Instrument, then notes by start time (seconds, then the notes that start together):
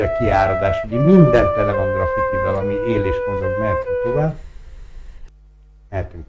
flute
0.00 E5
0.91 D5
1.72 C5
2.59 B4
3.41 C5
3.84 B4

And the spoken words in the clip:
a kiáradás, ugye minden tele van graffitivel, ami él és mozog, mehetünk tovább. Mehetünk